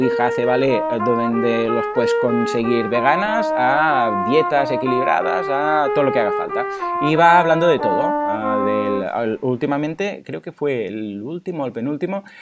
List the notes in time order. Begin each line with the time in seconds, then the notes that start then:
0.00 A#4
0.68 D#4
0.99 F4
1.32 G4
1.67 G#4
1.94 A#4
2.27 G#4
2.63 G4
2.93 F4
3.26 D#4
3.89 F4
4.54 D#4
4.85 F4
5.20 G4
5.83 G#4
6.49 G4
6.80 F4
7.13 E4
7.79 D4
8.40 C4